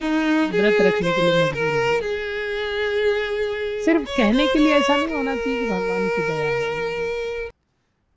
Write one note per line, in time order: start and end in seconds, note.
0.00 0.51 D#4
0.51 1.02 G#4
1.02 1.53 C5
1.53 2.01 A#4
2.01 4.04 G#4
4.05 4.31 C#5
4.33 4.56 C5
4.56 5.07 C#5
5.08 7.49 A#4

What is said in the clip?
व्रत रखने के लिए मजबूर हो जाए। सिर्फ़ कहने के लिए ऐसा नहीं होना चाहिए कि भगवान की दया है हमारे ऊपर।